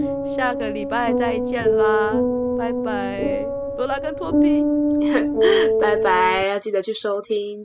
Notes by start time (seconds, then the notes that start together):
0.00 C#4
1.06 B3
1.60 A3
2.11 B3
3.21 C#4
4.30 D4
5.34 A3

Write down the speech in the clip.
下个礼拜再见啦，拜拜，罗拉跟托比，拜拜，要记得去收听。